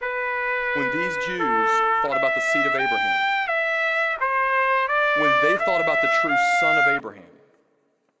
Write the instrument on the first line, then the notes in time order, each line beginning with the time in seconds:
trumpet
0.01 B4
1.39 A4
2.11 E5
2.78 G5
3.47 E5
4.20 C5
4.88 D5
5.59 E5
6.28 F5